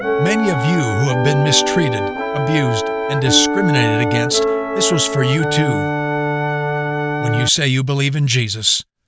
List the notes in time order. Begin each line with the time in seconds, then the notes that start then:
0.00 A3 C#4 A4 F#5
1.07 B3 D4 G4 G5
2.15 C#4 E4 A4
3.23 D4 F#5
4.30 A3 C#4 E5
5.35 D3 D4 F#5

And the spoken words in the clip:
many of you who have been mistreated, abused, and discriminated against, this was for you too. When you say you believe in Jesus,